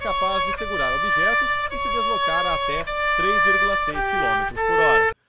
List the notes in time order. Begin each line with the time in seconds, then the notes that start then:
0.00 C#5
0.57 D5
1.70 C#5
2.86 D5
3.93 G4
4.56 A4